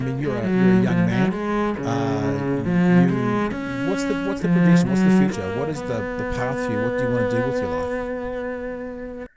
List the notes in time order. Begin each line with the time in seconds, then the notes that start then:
0.00 A#3
0.24 G#3
0.43 F#3
0.88 F3
1.10 F#3
1.31 G#3
1.77 C#3
2.64 F3
3.09 G#3
3.51 C#4
4.42 F3
4.85 F#3
5.31 A#3
5.74 B3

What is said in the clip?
mean, you're a you're a young man. Uh, you what's the what's the projection? What's the future? What is the the path for you? What do you want to do with your life?